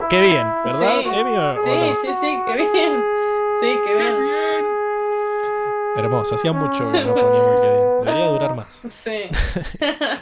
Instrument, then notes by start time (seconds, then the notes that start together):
trombone
0.00 E4
1.04 F#4
1.55 G#4
2.06 F#4
2.58 G#4
6.50 C#4
7.02 B3
8.06 D#4